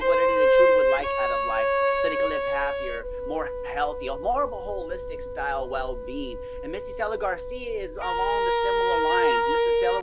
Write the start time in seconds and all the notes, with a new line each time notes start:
0.00 C5
1.02 C#5
3.02 B4
8.00 A#4